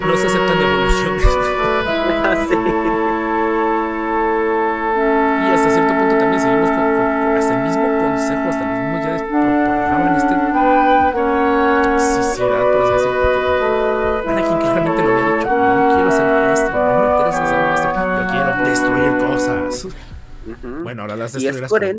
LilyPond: <<
  \new Staff \with { instrumentName = "flute" } { \time 4/4 \tempo 4 = 97 cis''2 d''4 e''4 | cis''1 | e''1~ | e''2. fis''4~ |
fis''4 g''4 fis''2 | d''4 dis''2 e''4 | cis''4 fis''4 e''4 d''4 | cis''2 b'2 | }
  \new Staff \with { instrumentName = "oboe" } { \time 4/4 ais'2 b'2 | a'1~ | a'1~ | a'1~ |
a'4 b'4 cis''2 | b'1 | a'4 fis'2. | g'4 fis'2. | }
  \new Staff \with { instrumentName = "clarinet" } { \time 4/4 fis'2. e'4~ | e'1 | cis'1~ | cis'2. d'4~ |
d'2 cis'2 | fis'2. e'4~ | e'4 cis'2 b4~ | b4. ais8 d'2 | }
  \new Staff \with { instrumentName = "bassoon" } { \time 4/4 fis2 b8 a8 gis4 | a1~ | a1~ | a2. d'4 |
cis'4 b4 ais2 | b2 a4 gis4 | a4 ais2 b4 | e4 fis4 b,2 | }
>>